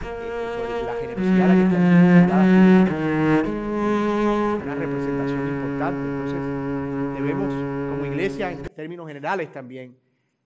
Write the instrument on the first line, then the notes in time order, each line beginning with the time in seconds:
cello
0.02 A#3
1.16 F#3
1.70 F3
2.28 F#3
2.89 D#3
3.45 G#3
4.60 C#3